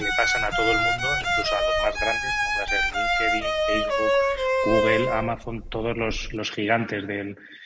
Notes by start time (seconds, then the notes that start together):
0.00 F#5
0.51 F5
0.98 F#5
1.24 F5
1.44 D#5
1.94 G#5
2.67 G5
2.93 F5
3.41 D#5
3.89 C#5
4.36 C5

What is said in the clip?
le pasan a todo el mundo, incluso a los más grandes, como puede ser LinkedIn, Facebook, Google, Amazon, todos los, los gigantes del,